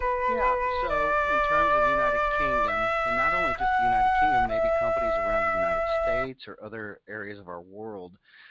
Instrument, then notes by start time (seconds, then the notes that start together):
flute
0.00 B4
0.89 D5
2.67 E5
3.58 F#5
4.48 E5